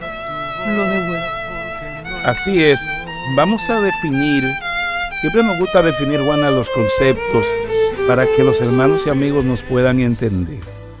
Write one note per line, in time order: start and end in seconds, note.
0.00 2.03 E5
2.03 2.54 F#5
2.54 3.05 G5
3.06 3.57 A#5
3.57 4.09 A5
4.12 4.60 G5
4.60 5.10 F5
5.10 5.36 G5
5.37 5.62 F5
5.64 6.11 D#5
6.11 6.63 D5
6.65 7.14 C5
7.14 7.66 A#4
7.68 7.94 A4
7.96 8.19 G4
8.19 8.67 A4
8.67 9.19 G4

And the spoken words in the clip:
lo devuelvo. Así es, vamos a definir, siempre nos gusta definir, Juana, los conceptos para que los hermanos y amigos nos puedan entender.